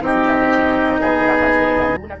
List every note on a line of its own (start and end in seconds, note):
0.00 0.98 C4
0.00 1.97 D#4
0.00 1.00 G4
0.00 1.97 D#5
1.00 1.97 B3
1.00 1.97 G#4